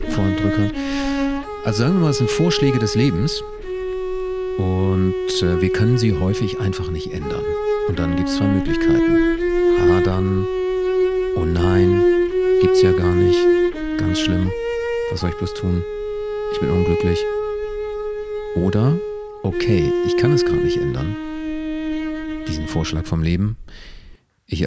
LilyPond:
\new Staff \with { instrumentName = "viola" } { \time 4/4 \tempo 4 = 83 dis'4 cis'4 gis'2~ | gis'4 fis'2.~ | fis'2 gis'4 cis'4 | e'4 f'4 fis'2 |
f'4 fis'4 f'4 dis'4 | ais'4 gis'2.~ | gis'2. f'4~ | f'4 dis'2. | }